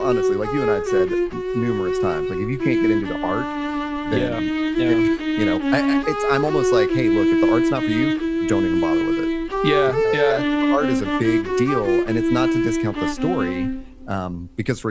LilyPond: \new Staff \with { instrumentName = "viola" } { \time 4/4 \tempo 4 = 139 fis'4 gis'4 fis'8 f'8 fis'4~ | fis'2 e'4 d'4~ | d'2 dis'4 e'4 | dis'4 cis'4 gis'4 fis'4 |
e'2 dis'4 e'4~ | e'2 g'4 a'4 | d'4 c'8 d'8 e'8 fis'8 g'8 f'8 | e'2 d'8 c'4. | }